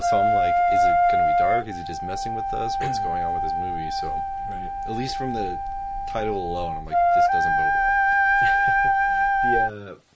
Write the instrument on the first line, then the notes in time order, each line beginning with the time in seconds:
flute
0.00 F5
1.60 G5
6.90 F5
7.27 G5